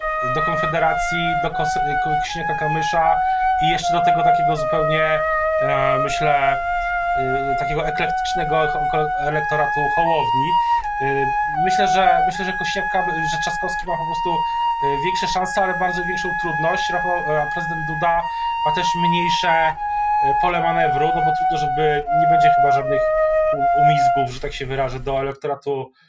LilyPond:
\new Staff \with { instrumentName = "flute" } { \time 4/4 \tempo 4 = 79 dis''4 f''4 fis''4 gis''4 | fis''4 f''4 dis''2 | f''2~ f''16 fis''4.~ fis''16~ | fis''16 gis''4 ais''4 gis''4 fis''8.~ |
fis''16 gis''2 ais''4.~ ais''16~ | ais''16 gis''2.~ gis''8. | ais''2 gis''4 fis''4~ | fis''4 f''4 dis''4 f''4 | }